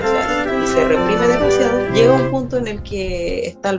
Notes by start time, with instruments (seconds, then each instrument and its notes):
0.00 tuba A3, cello C4, trumpet A4, violin F5
0.25 tuba B3, cello D4
0.44 tuba C4, cello E4, trumpet G4, violin E5
0.72 cello C4
0.94 tuba F3, trumpet A4, violin D5
1.17 cello B3
1.30 cello A3
1.41 tuba G3, cello B3, trumpet G4
1.84 tuba C3, cello E4
1.91 violin C5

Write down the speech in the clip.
O sea, si se reprime demasiado, llega a un punto en el que está al